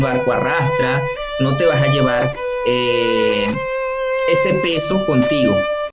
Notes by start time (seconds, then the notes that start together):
0.00 B4
1.16 D5
2.35 B4
3.52 C5
4.72 D5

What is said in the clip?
barco a rastra, no te vas a llevar eh, ese peso contigo.